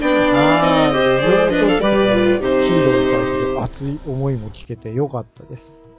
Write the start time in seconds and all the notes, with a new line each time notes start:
0.00 B3 D4 D5 G5
0.33 F5
0.58 C4 D#4 D#5
0.92 G4 C5
1.18 F3 G#4 D5
1.49 D4 B4 D#5
1.67 A4 F5
1.79 G3 G4 B4 D5
2.12 F4
2.39 C3 D#4 G4 C5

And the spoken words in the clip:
ど。あー、でもいろいろとちょっとこう、ヒーローに対する熱い思いも聞けて良かったです。